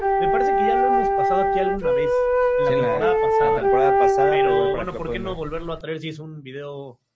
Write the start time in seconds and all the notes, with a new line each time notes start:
0.00 G4
1.81 B4
2.99 A4
3.60 G4